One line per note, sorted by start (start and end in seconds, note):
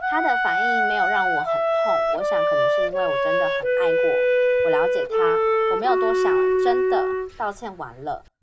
0.00 1.45 F#5
1.45 2.17 E5
2.18 2.90 D5
2.91 3.62 C#5
3.62 5.07 B4
5.09 5.82 A4
5.84 7.28 F#4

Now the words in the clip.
她的反应没有让我很痛，我想可能是因为我真的很爱过，我了解她，我没有多想了。真的道歉完了，